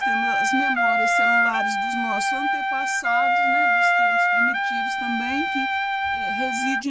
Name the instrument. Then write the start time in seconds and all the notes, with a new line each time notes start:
trumpet
0.00 G5
0.75 F5
1.53 G5
3.03 F5
4.53 G5